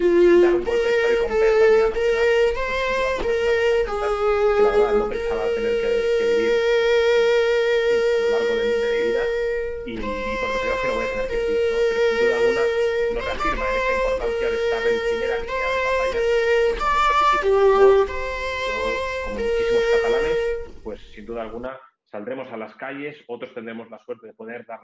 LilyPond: \new Staff \with { instrumentName = "viola" } { \time 4/4 \tempo 4 = 93 f'4 ais'4 a'4 ais'4 | c''4 ais'4 gis'2 | ais'1~ | ais'2.~ ais'8 c''8~ |
c''4. ais'2~ ais'8~ | ais'8 c''16 d''16 c''4 ais'2 | c''4 ais'4 d''4 g'4 | c''2 ais'2 | }